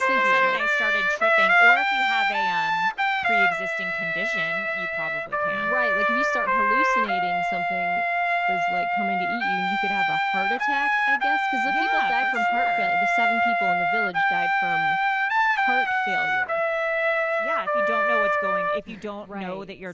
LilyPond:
\new Staff \with { instrumentName = "trumpet" } { \time 4/4 \tempo 4 = 102 c''4 d''4 e''8 f''8 g''4 | a''4 g''8 f''8 e''2~ | e''4 d''2 c''4 | f''1 |
g''2 gis''4 g''4~ | g''4 f''2. | g''2 a''8 g''8 fis''4 | e''2 d''2 | }